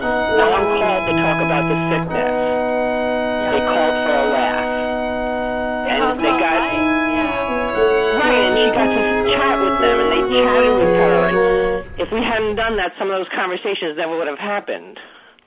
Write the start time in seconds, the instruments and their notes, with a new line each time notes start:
0.00 tuba B3, trombone D#4, violin B4, oboe F#5
0.29 tuba A3
0.51 tuba G#3, trombone E4, oboe G#5
0.80 tuba F#3
1.07 tuba E3
2.06 tuba B3, trombone D#4, oboe F#5
6.17 trombone E4, tuba E4, oboe G#5
6.72 tuba D#4
7.19 tuba C#4, violin C#5
7.48 tuba B3
7.74 tuba A3, oboe F#5
8.21 tuba B3, trombone D#4, violin B4
8.51 violin A4
8.75 tuba C4, violin G#4, oboe G#5
9.23 tuba C#4, trombone C#4, oboe E5
9.78 tuba A#3, violin F#4
10.28 tuba B3, trombone B3, oboe D#5
10.80 tuba F3, violin G#4, oboe C#5
11.30 tuba F#3, trombone A#3, violin F#4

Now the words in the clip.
No one Uh-huh. called to talk about the sickness. yeah. They called for a laugh. They and they got- life. Yeah. Right, and she got to chat with them, and they chatted with her. And if we hadn't done that, some of those conversations never would have happened.